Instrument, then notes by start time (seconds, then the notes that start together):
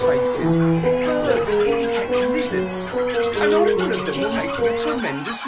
tuba
0.00 B3
0.40 E3
0.83 B3
1.26 A#3
1.46 G#3
1.65 A#3
2.08 B3
2.50 F#3
2.92 B3
3.13 A#3
3.34 G#3
3.76 F#3
4.16 C#4
4.58 A#3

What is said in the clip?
faces, birds, insects, lizards. And all of them were making a tremendous